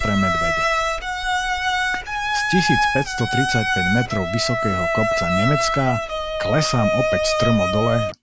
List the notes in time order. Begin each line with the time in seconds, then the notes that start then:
0.00 E5
1.01 F#5
2.06 G#5
3.05 F#5
4.09 E5
6.08 D#5